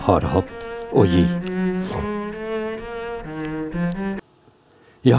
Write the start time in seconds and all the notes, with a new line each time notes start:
0.00 C#4
0.24 C4
0.48 A#3
0.94 F3
1.41 F#3
1.86 G#3
2.33 A3
2.78 A#3
3.24 D#3
3.73 F3
3.94 G3